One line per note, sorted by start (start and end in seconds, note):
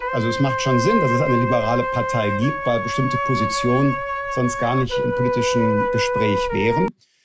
0.00 2.41 C5
2.41 4.84 C#5
4.89 6.49 B4
6.49 6.88 A#4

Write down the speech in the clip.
also es macht schon Sinn, dass es eine liberale Partei gibt, weil bestimmte Positionen sonst gar nicht im politischen Gespräch wären.